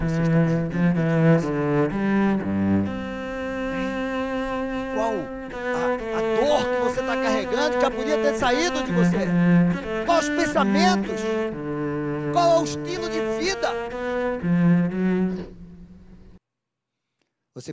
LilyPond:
\new Staff \with { instrumentName = "cello" } { \time 4/4 \tempo 4 = 125 e4. f8 e4 d4 | g4 g,4 c'2~ | c'2.~ c'8 b8~ | b8 a4 b4 c'4 b8~ |
b8 a4 b8 c'8 f8 g16 f8.~ | f16 cis'16 a8 d'4 g4 a4 | d2. a4 | ais4 b4 f4 fis4 | }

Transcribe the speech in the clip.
você está carregando dentro de você? Hein? Qual a, a dor que você está carregando que já podia ter saído de você? Quais os pensamentos? Qual é o estilo de vida? Você